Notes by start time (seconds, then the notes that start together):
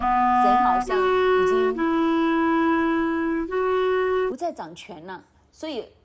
0.00 B3
0.87 F#4
1.74 E4
3.48 F#4